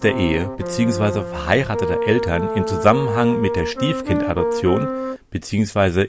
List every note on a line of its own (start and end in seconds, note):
0.00 0.57 C3
0.58 1.72 F3
1.72 2.29 A#3
2.29 2.87 A3
2.87 3.74 A#3
3.75 4.04 C4
4.05 4.33 D4
4.35 4.62 A#3
4.62 5.16 C4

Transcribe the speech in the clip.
der Ehe bzw. verheirateter Eltern im Zusammenhang mit der Stiefkindadoption bzw.